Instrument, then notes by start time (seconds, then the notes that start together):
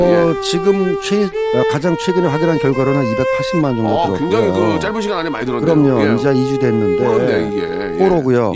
violin
0.02 G4
1.33 A4
1.83 A#4
2.72 C5
3.63 A#4
5.44 G#4